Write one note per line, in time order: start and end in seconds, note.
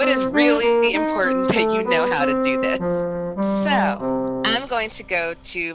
0.00 0.31 C4
0.32 0.60 D4
0.60 0.91 A#3
0.92 1.22 D#4
1.22 1.53 C4
1.53 1.83 A3
1.84 2.14 B3
2.18 2.79 C4
2.79 3.35 F3
3.35 3.96 G3
3.98 4.59 C3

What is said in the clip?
it is really important that you know how to do this. So I'm going to go to